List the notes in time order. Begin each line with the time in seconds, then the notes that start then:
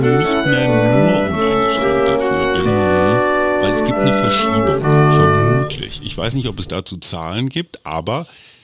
0.00 D4 F#4 A4 F#5
0.24 C#4 E4
0.44 B3 D4 B4
0.67 A3
0.91 G3 E5
1.31 A3 C#4 A4
1.78 A#3 G4
2.17 F#4 F#5
2.64 B3 D4 D5
3.73 A3
3.90 G3 B4 E5
4.38 A3 C#4 A4
4.63 G4
4.80 D3 A3 F#4 D5